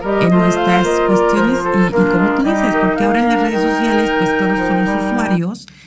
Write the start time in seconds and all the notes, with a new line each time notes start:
0.00 G3 G4 A#4 D#5
0.30 A3 F4 C5
0.55 F5
0.82 A#3 D#5
1.08 A#4 D5
1.35 F3 C5
1.64 A4
1.90 A#3 D4 F4 A#4
2.15 G#3
2.43 G3 D#4 G4 D#5
2.71 D#3
2.96 A#3 A#4 F5
3.24 D4
3.49 D#3 D#4 G5
4.57 F3
4.85 G3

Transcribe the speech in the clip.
en nuestras cuestiones y, y, como tú dices, porque ahora en las redes sociales pues todos somos usuarios